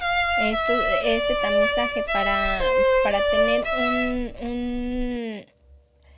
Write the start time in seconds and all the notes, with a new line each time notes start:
0.00 F5
0.52 E5
1.03 D5
2.07 E5
2.59 C5
3.10 D5
3.64 E5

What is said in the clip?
Esto, este tamizaje para, para tener un, un